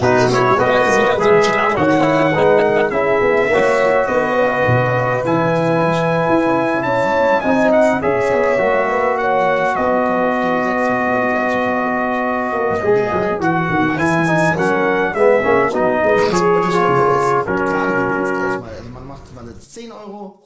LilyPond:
<<
  \new Staff \with { instrumentName = "trumpet" } { \time 4/4 \tempo 4 = 103 b'8 cis''8 dis''4 e''4 fis''4~ | fis''4 e''2 dis''4~ | dis''4 gis''2~ gis''8. a''16~ | a''8. gis''8 fis''8 e''2 fis''16~ |
fis''8. dis''2.~ dis''16~ | dis''2. fis''4 | gis''4 fis''4 e''4 dis''4 | cis''2 ais'2 | }
  \new Staff \with { instrumentName = "horn" } { \time 4/4 fis'4 b'2 cis''4 | b'8 ais'8 gis'4 cis''4 b'4~ | b'2.~ b'8. cis''16~ | cis''8. dis''4 cis''4. b'8 cis''16~ |
cis''8. b'2.~ b'16~ | b'1~ | b'4 ais'4 gis'4 fis'8 b'8 | gis'2 fis'2 | }
  \new Staff \with { instrumentName = "trombone" } { \time 4/4 dis'8 e'8 fis'4 gis'4 fis'8 e'8 | dis'4 e'4 fis'2~ | fis'4 e'2.~ | e'8. dis'4 gis'4 fis'4~ fis'16~ |
fis'1~ | fis'2 gis'4 fis'4 | e'8 dis'8 cis'4 b8 cis'8 dis'4 | gis'8. f'4~ f'16 cis'2 | }
  \new Staff \with { instrumentName = "tuba" } { \time 4/4 b,4 b8 ais8 gis4 dis4 | gis4 cis'8 b8 ais4 b4 | b,4 e4.~ e16 e'4 cis'16~ | cis'8. c'4 cis'8 b8 ais4~ ais16~ |
ais8. b2.~ b16~ | b4. ais8 gis8 fis8 e8 dis8 | e4 fis4 gis8 ais8 b8 gis8 | f4 cis4 fis2 | }
>>